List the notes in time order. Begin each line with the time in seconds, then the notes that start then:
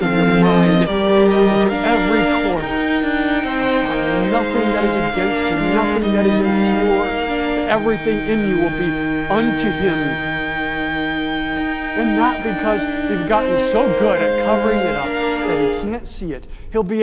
0.00 F3 C4 A4 F5
0.43 D#5
0.86 G3 G4 A#4 D5
1.30 D#5
1.68 A#3 D4 F5
2.56 D#4 G5
3.02 D4
3.43 C4 C5
3.84 A#3
4.28 G#3 F5
5.12 A#3 D4 A#4
5.59 G#3
6.01 G3 D#4 D#5
6.43 F5
6.85 A#3
7.28 D4
7.71 D#3 D#4 G5
11.56 D#4
12.44 D4
13.30 C4 C5
13.71 A#3
14.15 G#3 F5
15.00 A#3 D4 A#4
15.41 G#4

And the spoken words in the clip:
of your mind, into every corner, and he'll find nothing that is against him, nothing that is impure, but everything in you will be unto him. And not because you've gotten so good at covering it up that he can't see it. He'll be